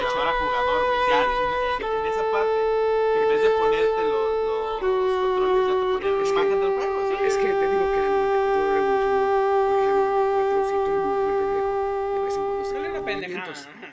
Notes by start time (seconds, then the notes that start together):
0.00 B4
1.82 A4
4.81 F#4
6.02 G4